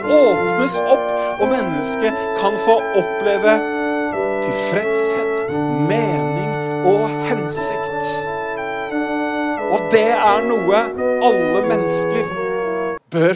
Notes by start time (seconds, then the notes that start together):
0.00 D4 F4 A4 F5
0.38 F3
0.70 A#3 D5 G5
1.37 C4 E4 C5
1.75 A#4
2.07 C#4 A4 A5
2.78 G5
3.42 D4 F#5
4.12 G3 B4 E5
4.79 A3 C#4 A4
5.48 D3 D4 F#5
7.54 C#4 E4 A5
7.90 D4
8.24 E4
8.57 G5
8.89 D4 F#5
9.57 G#3 B4 E5
10.26 A#3 C#4 F#4
10.93 B3 D#5
11.62 E3 G#4 C#5
12.28 F#3 A#3 F#4
12.62 E4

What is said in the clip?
åpnes opp, og mennesket kan få oppleve tilfredshet, mening og hensikt. Og det er noe alle mennesker bør